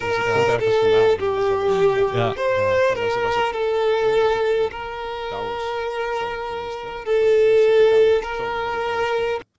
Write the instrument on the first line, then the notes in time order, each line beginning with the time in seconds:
violin
0.00 A#4
0.59 A4
1.19 G4
2.36 C5
2.95 A#4
3.52 A4
4.71 A#4
7.05 A4
8.22 A#4